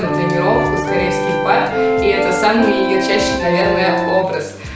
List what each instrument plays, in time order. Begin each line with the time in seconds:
0.00 tuba D3, saxophone D4, horn F#4, trumpet D5
0.84 tuba G3, horn B4, trumpet G5
1.69 tuba A3, saxophone C4, horn A4, trumpet F5
2.11 tuba B3, saxophone D4
2.54 tuba C4, saxophone E4, horn C5, trumpet G5
3.39 tuba F3, saxophone F4, trumpet A5
3.80 saxophone E4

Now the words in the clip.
на тренировку, скорее в скейт-парк, и это самый ярчайший, наверное, образ.